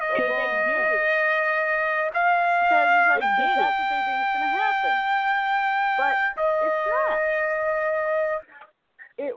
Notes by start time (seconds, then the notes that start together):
0.00 D#5
2.13 F5
3.20 G5
6.36 D#5